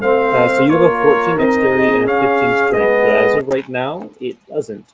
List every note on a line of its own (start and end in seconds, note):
0.00 0.66 A3
0.00 0.69 C4
0.00 0.69 C5
0.00 0.69 F5
0.66 1.35 A#3
0.66 1.37 F4
0.66 1.71 A#4
0.66 1.37 C#5
1.38 2.06 C4
1.38 2.05 D#4
1.38 2.06 D#5
1.71 3.41 G#4
2.05 2.73 C#4
2.05 2.73 F5
2.73 3.41 G#3
2.73 3.41 B3
2.73 3.41 D#5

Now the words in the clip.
Uh, so you have a 14 dexterity and a 15 strength. So as of right now, it doesn't.